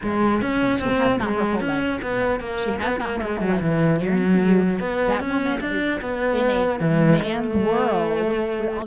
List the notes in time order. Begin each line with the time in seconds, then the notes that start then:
0.02 G#3
0.41 C#4
0.79 C4
1.20 G#3
1.60 C#4
2.02 B3
2.40 A#3
2.81 B3
3.00 A#3
3.21 G#3
3.40 F#3
3.60 E3
4.01 F#3
4.79 B3
5.19 C#4
5.60 D4
6.01 B3
6.80 E3
7.22 A3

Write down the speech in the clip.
guarding her twenty me. She has not her whole life. No, She has not her whole life, and I guarantee you that woman is in a man's world with all